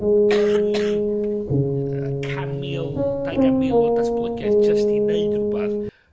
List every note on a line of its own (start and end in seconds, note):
0.00 1.46 G#3
1.50 2.95 C#3
2.95 3.32 C#4
3.35 3.70 C4
3.70 4.42 A#3
4.42 5.88 G#3